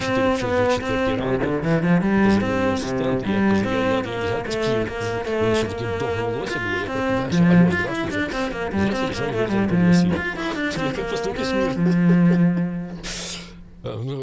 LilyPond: \new Staff \with { instrumentName = "cello" } { \time 4/4 \tempo 4 = 148 c'4 b4 c'4 c8 d8 | e8 f8 g4 c'4 c4 | g4 c'4 ais4 a4 | ais4 a4 ais2 |
f'4 c'4 f4 f'8 e'8 | d'8 c'8 ais8 g8 c'8 ais8 a8 g8 | f4 f'8 e'8 d'8 c'8 ais4 | c'4 f2. | }